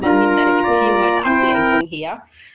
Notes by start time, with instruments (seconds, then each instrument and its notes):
0.00 tuba D4, saxophone F4, trumpet A#4 A#5
0.63 tuba A#3, trumpet D5
1.22 tuba C4, saxophone E4, trumpet C5 G5
1.54 trumpet A#4